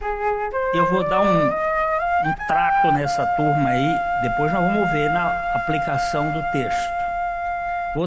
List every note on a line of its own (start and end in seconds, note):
0.01 0.51 G#4
0.52 1.00 C5
1.00 1.49 D5
1.49 1.99 D#5
1.99 2.23 F5
2.23 2.35 G5
2.38 2.49 G#5
2.49 2.99 G5
3.03 8.00 F5